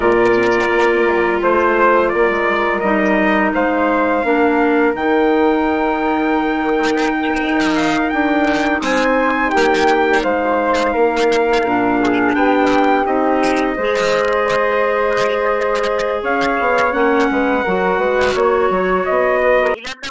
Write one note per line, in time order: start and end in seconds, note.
0.00 0.68 A#2
0.00 2.82 F4
0.00 1.41 A#4
0.00 1.40 D5
0.68 1.39 A#3
1.41 2.13 A3
1.41 2.08 C5
1.41 2.12 C5
2.08 2.30 A#3
2.08 3.54 A#4
2.08 2.79 D5
2.30 2.81 G#3
2.79 3.52 G3
2.79 4.23 D#4
2.79 3.50 D#5
3.54 4.23 G#3
3.54 4.25 C5
3.54 4.95 F5
4.23 4.94 A#3
4.23 4.94 D4
4.23 8.81 A#4
4.94 7.41 D#3
4.94 11.66 D#4
4.94 7.75 G5
7.41 8.12 D#4
7.75 8.09 F5
8.09 8.80 D4
8.09 8.80 G5
8.80 9.51 C4
8.80 9.50 C5
8.80 9.50 G#5
9.50 10.24 A#3
9.50 10.20 G4
9.50 10.20 G5
10.23 10.95 G#3
10.23 10.92 C5
10.23 12.35 F5
10.92 11.65 A#3
10.92 11.98 A#4
11.65 12.34 A#2
11.65 13.05 D4
12.00 12.35 G#4
12.34 13.05 B3
12.34 13.76 G4
12.34 13.05 G5
13.05 13.76 C4
13.05 13.76 D#4
13.05 16.24 D#5
13.76 16.22 G#3
13.76 16.92 G#4
13.76 16.22 C5
16.22 16.58 C#4
16.22 17.28 C#5
16.22 16.93 F5
16.59 16.93 B3
16.92 17.29 A#3
16.92 17.62 C#4
16.92 18.34 F#5
17.30 17.65 G#3
17.30 17.63 B4
17.63 17.98 F#3
17.63 19.74 F#4
17.63 17.98 A#4
17.98 18.33 G#3
17.98 18.33 B4
18.34 18.70 A#3
18.34 19.40 C#5
18.34 19.05 C#5
18.70 19.05 F#3
19.05 19.74 B3
19.05 19.74 D#5
19.43 19.61 B4
19.61 19.74 A#4